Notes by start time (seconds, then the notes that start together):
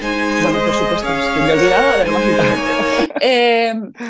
0.00 G#3 D#4 C5 G#5
0.50 G#4 D#5
1.01 C#4 C#5 F5
1.51 A#3 A#4 F#5
2.04 G#3 D#4 C5 G#5
2.54 A#3 C#5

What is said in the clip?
Bueno, por supuesto, sí, me he olvidado de lo más importante. Em,